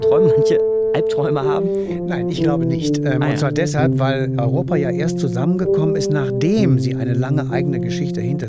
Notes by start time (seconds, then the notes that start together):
0.00 A3
1.39 G3
1.87 F3
2.37 E3
2.80 D3
3.77 C3
4.67 F3
5.62 G3
6.57 C3
7.49 F3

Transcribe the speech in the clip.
träumen, manche Albträume haben? Nein, ich glaube nicht. Ähm, ah, und zwar deshalb, weil Europa ja erst zusammengekommen ist, nachdem sie eine lange eigene Geschichte hinter